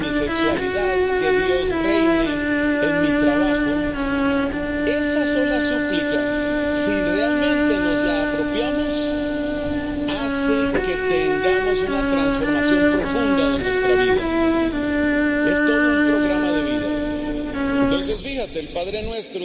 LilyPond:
\new Staff \with { instrumentName = "cello" } { \time 4/4 \tempo 4 = 106 d'8 e'8 fis'2 e'4 | d'2. cis'4 | d'1~ | d'1~ |
d'2 cis'4 fis'4~ | fis'4 cis'4 d'4 cis'4 | fis'4 e'4 d'2~ | d'2. cis'4 | }